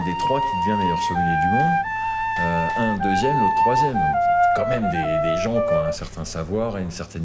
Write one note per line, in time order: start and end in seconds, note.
0.00 1.14 A#5
1.14 1.82 G5
1.82 2.97 A5
2.99 3.21 G5
3.21 3.90 A5
3.93 4.13 G5
4.13 4.56 F5
4.56 4.79 E5
4.81 4.92 F5
4.93 5.03 G5
5.03 5.49 E5
5.52 5.98 D5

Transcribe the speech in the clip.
des trois qui devient meilleur sommelier du monde. Un deuxième, l'autre troisième. Donc, quand même des, des gens qui ont un certain savoir et une certaine